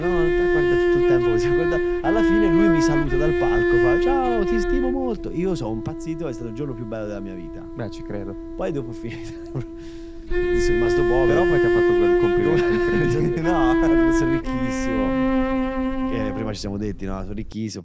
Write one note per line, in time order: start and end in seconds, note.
0.00 2.03 F4
2.03 3.06 E4
3.07 5.13 F4
5.13 10.30 E4
10.30 13.41 F4
13.42 14.43 E4
14.43 16.50 C4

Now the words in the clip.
no, non ti ha guardato tutto il tempo così. Alla fine lui mi saluta dal palco, fa ciao, ti stimo molto. Io sono impazzito, è stato il giorno più bello della mia vita. Beh, ci credo. Poi dopo finita, sono rimasto povero. Però poi ti ha fatto quel complimento incredibile. no. sono ricchissimo. Eh, prima ci siamo detti, no? Sono ricchissimo,